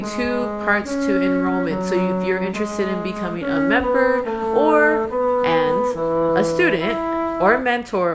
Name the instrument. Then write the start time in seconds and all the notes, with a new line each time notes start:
bassoon
0.00 G#3
0.83 C#4
1.69 F#3
2.53 G#3
3.40 C#4
3.81 B3
4.24 A3
5.09 B3
5.94 E3
6.79 E4